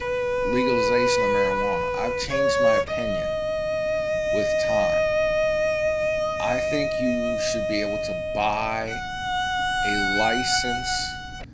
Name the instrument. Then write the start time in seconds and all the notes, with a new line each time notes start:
violin
0.00 B4
2.29 C#5
2.87 D#5
8.86 F#5